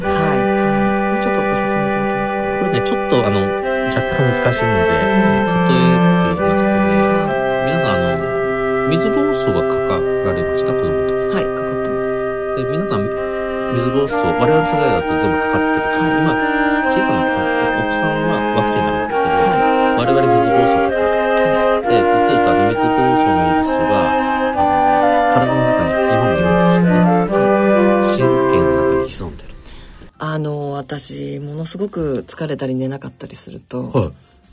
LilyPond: <<
  \new Staff \with { instrumentName = "flute" } { \time 4/4 \tempo 4 = 66 d''1 | e''2 d''2 | e''2. dis''4~ | dis''2.~ dis''8 f''8~ |
f''8 g''2.~ g''8 | gis''4 g''4 f''4 dis''4 | f''4 g''4 gis''4 g''8 f''8 | dis''4 d''8 dis''16 f''16 d''4 c''4 | }
  \new Staff \with { instrumentName = "clarinet" } { \time 4/4 b'1 | c''2. b'4 | c''4 g'2.~ | g'2.~ g'8 ais'8~ |
ais'2~ ais'8 c''4.~ | c''4 ais'4 gis'8 ais'8 c''4 | ais'2 c''4 d''4~ | d''8 c''4 b'16 a'16 b'4 g'4 | }
  \new Staff \with { instrumentName = "saxophone" } { \time 4/4 g'1~ | g'4 a'2 g'4~ | g'4 c'2.~ | c'2.~ c'8 d'8~ |
d'8 dis'2.~ dis'8~ | dis'4 cis'8 dis'8 f'8 g'8 gis'4 | f'4 dis'2 d'4 | dis'8 g'8 gis'8 d'8 g'8 f'8 e'4 | }
  \new Staff \with { instrumentName = "cello" } { \time 4/4 g1 | c'8 b8 a8 g8 f4 g4 | c1~ | c2~ c8 c'4 ais8~ |
ais8 dis'4. d'8 c'8 ais8 gis8~ | gis4 ais8 c'8 cis'4 c'4 | d'4 dis'4 c'4 b4 | c'4 f4 g4 c4 | }
>>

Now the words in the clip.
はい。はいこれちょっとご説明いただけますか？これねちょっとあの若干難しいので、うん、例えて言いますとね、はい、皆さんあの水疱瘡はかかられました？子供の時。はいかかってます。で皆さん水疱瘡我々の世代だと全部かかってると、はい、今小さなお子さんはワクチンがあるんですけど、はい、我々水疱瘡かかる、はい、で実は言うとあの水疱瘡のウイルスはあの体の中に今もいるんですよね、はい、神経の中に潜んでる。あの私ものすごく疲れたり寝なかったりすると、は